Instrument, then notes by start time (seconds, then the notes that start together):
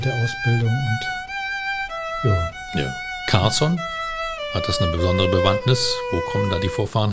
violin
0.00 G5
0.64 F#5
1.26 G5
1.89 E5
2.51 F#5
3.76 E5
4.38 D5
4.97 C5
5.60 B4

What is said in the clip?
der Ausbildung und ja. Ja. Carlson, hat das eine besondere Bewandtnis? Wo kommen da die Vorfahren